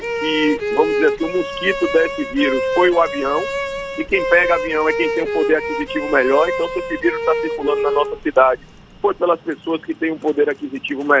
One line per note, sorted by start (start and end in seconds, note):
0.00 0.58 A#4
0.59 1.17 G#4
1.19 2.35 C#5
2.36 2.91 C5
2.91 4.07 C#5
4.13 4.68 C5
4.68 5.25 A#4
5.25 5.54 G#4
5.56 5.85 A#4
5.86 7.01 C5
7.01 7.59 A#4
7.60 8.18 G#4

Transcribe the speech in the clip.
que, vamos dizer assim, o mosquito desse vírus foi o avião, e quem pega avião é quem tem um poder aquisitivo melhor. Então, se esse vírus está circulando na nossa cidade, foi pelas pessoas que têm um poder aquisitivo